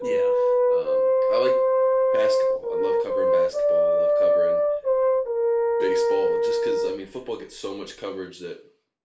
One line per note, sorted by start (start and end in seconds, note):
0.00 0.84 B4
0.84 2.61 C5
2.62 3.06 A#4
3.07 3.51 C5
3.53 4.84 D5
4.84 5.26 C5
5.26 7.02 A#4